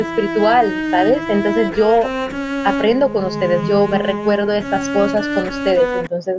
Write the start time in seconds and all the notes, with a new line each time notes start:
0.00 E4
0.58 D#4
1.13 E4
1.75 A#3
2.01 C4
2.31 C#4
2.87 G#3
4.60 C#4
5.17 D4
5.48 C#4
5.75 B3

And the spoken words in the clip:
espiritual, ¿sabes? Entonces yo aprendo con ustedes, yo me recuerdo esas cosas con ustedes, entonces